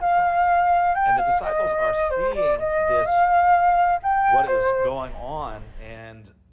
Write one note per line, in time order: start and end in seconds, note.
0.00 0.94 F5
0.94 1.17 G5
1.17 1.41 F5
1.42 2.10 D#5
2.10 2.34 C5
2.35 2.58 D5
2.58 3.05 D#5
3.05 4.00 F5
4.02 4.46 G5
4.46 4.94 C5